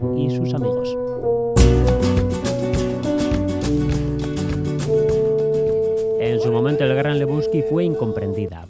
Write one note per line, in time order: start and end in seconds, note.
0.00 0.59 B2
0.60 1.21 B3
1.21 1.82 A#3
1.82 2.41 B3
2.41 3.02 C#4
3.03 3.63 D4
3.63 4.84 D3
4.86 8.48 A3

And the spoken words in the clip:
y sus amigos. En su momento, el Gran Lebowski fue incomprendida.